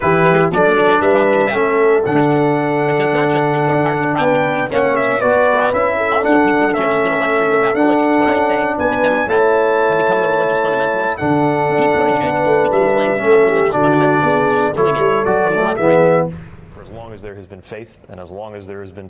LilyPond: <<
  \new Staff \with { instrumentName = "trumpet" } { \time 4/4 \tempo 4 = 118 b'4 d''4 e''2 | fis''1~ | fis''16 g''4 fis''8 e''8 d''4 e''8.~ | e''16 fis''4 e''2 fis''8.~ |
fis''4~ fis''16 gis''4 a''4.~ a''16~ | a''2 fis''2~ | fis''4 e''2 d''4~ | d''4 cis''4 d''4 e''4 | }
  \new Staff \with { instrumentName = "horn" } { \time 4/4 g'4 a'4 b'4 a'4~ | a'1~ | a'16 b'4 cis''4 b'4. a'16~ | a'1~ |
a'4~ a'16 b'4 cis''4.~ cis''16~ | cis''2 a'2 | b'2 a'8 g'8 fis'4 | gis'4 a'2 gis'4 | }
  \new Staff \with { instrumentName = "trombone" } { \time 4/4 e'4 d'2 cis'4 | d'1~ | d'4~ d'16 cis'4 fis'4 e'8.~ | e'16 d'4 cis'2 d'8.~ |
d'2~ d'16 e'4.~ e'16~ | e'2 d'2~ | d'2 cis'4 d'4~ | d'4 e'4 fis'8 a8 b4 | }
  \new Staff \with { instrumentName = "tuba" } { \time 4/4 e4 fis4 g4 a4 | d2.~ d16 d'8.~ | d'16 b4 ais4 b4 cis'8.~ | cis'16 d'4 a2 d'8.~ |
d'16 cis'4 b4 a4.~ a16~ | a2 d4 d'8 cis'8 | b8 a8 g4 a4 d4 | b4 a8 g8 fis4 e4 | }
>>